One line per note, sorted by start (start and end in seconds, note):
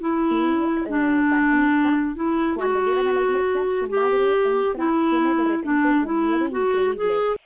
0.00 0.87 E4
0.88 2.15 D4
2.15 2.57 E4
2.57 3.87 F#4
3.89 4.76 G4
4.76 5.63 E4
5.63 6.05 D4
6.05 6.48 E4
6.51 6.94 F#4
6.96 7.36 G#4